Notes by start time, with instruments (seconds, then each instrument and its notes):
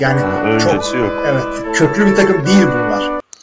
0.00 bassoon B3, clarinet D4, oboe F#4, flute D5
0.41 bassoon A3
0.79 bassoon G#3, oboe B4
0.85 clarinet E4
1.63 bassoon A3, oboe A4, flute C#5
2.43 bassoon B3, clarinet D4, oboe F#4, flute D5